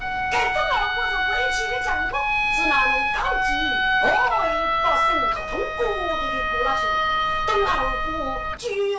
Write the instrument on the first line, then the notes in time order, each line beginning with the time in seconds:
oboe
0.00 F#5
2.13 G#5
3.23 F#5
4.30 E5
5.35 D#5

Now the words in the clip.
该东老婆是回去的讲过，是哪能高级？哦，把生托通我的给过了去。东老不绝